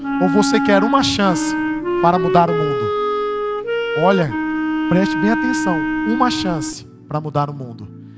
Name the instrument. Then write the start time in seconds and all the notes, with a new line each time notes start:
clarinet
0.00 C#4
1.20 D#4
1.82 F4
2.11 F#4
2.44 G#4
3.63 A#4
4.27 D#4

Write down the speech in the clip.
ou você quer uma chance para mudar o mundo? Olha, preste bem atenção, uma chance para mudar o mundo.